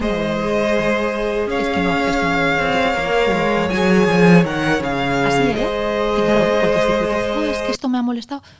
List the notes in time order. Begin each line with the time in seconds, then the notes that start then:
0.00 G#3 G#4 C5 D#5
1.46 C#4 C#5 F5
2.58 C4
2.94 A#3 A#4
3.32 G#3
3.69 F#3 G#4 G#5
4.08 F3
4.44 D#3 A#4 F#5
4.79 C#3 G#4 F5
5.55 G#3 C5 D#5